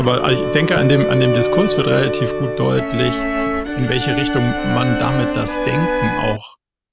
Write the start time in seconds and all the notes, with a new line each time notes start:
0.00 D3 F#4 A4 D5
2.75 A3 C#4 E5
3.64 D4 F#5
4.56 C4
5.45 B3 B4 G#5